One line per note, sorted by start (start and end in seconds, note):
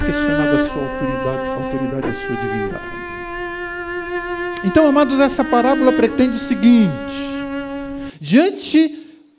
0.00 0.67 D4
0.67 2.02 C4
2.07 2.70 G4
2.70 5.37 F4
5.37 6.05 D#4
6.08 8.10 C#4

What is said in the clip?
questionada a sua autoridade, autoridade, a sua divindade. Então, amados, essa parábola pretende o seguinte: diante